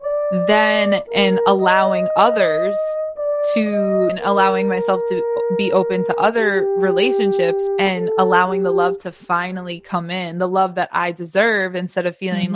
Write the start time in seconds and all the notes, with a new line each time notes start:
0.00 D5
1.07 A#4
1.58 D#5
3.16 D5
3.65 D#5
4.19 A#4
6.36 G4
7.94 A4
8.47 G4